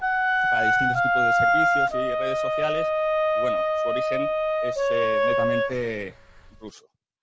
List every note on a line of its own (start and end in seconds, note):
0.00 0.94 F#5
0.94 1.90 F5
1.90 4.75 D#5
4.75 5.71 C#5